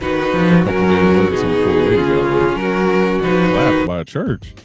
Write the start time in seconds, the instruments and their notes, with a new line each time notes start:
0.00 cello D#3, viola D#4, violin F#4 B4
0.33 cello F3
0.65 cello F#3, viola C#4, violin A#4
1.27 cello B2, viola D#4, violin G#4
1.94 cello C#3, viola C#4, violin F4
2.54 cello F#3, violin F#4 A#4
3.21 cello F3, viola D#4, violin B4
3.54 cello D#3